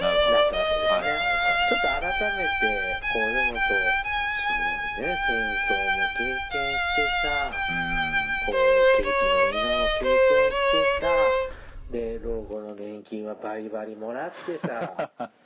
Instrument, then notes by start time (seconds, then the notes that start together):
violin
0.00 D5
0.53 D#5
1.01 F5
2.00 G5
3.02 G#5
3.54 G5
4.03 G#5
5.01 G5
6.50 F5
7.52 G5
8.51 C5
9.04 C#5
9.52 D#5
10.03 C5
10.50 C#5
11.01 C5